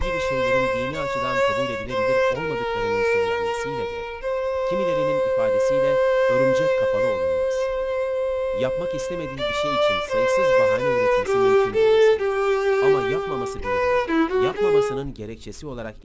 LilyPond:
\new Staff \with { instrumentName = "violin" } { \time 4/4 \tempo 4 = 128 c''2 cis''2 | c''4 ais'2.~ | ais'4 c''2.~ | c''1~ |
c''1 | d''4. c''4. b'4 | g'4 a'4 g'2~ | g'4 b'4 e'8 fis'8 gis'4 | }